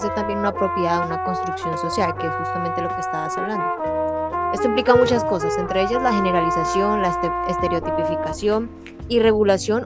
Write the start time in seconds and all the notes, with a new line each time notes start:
0.00 E4
0.55 F4
1.09 F#4
1.61 F4
2.16 F#4
3.52 F4
3.77 D#4
4.31 F4
4.57 G#4
4.85 A#4
5.14 D#4
5.39 G#4
5.68 F#4
5.92 F4
7.83 D#4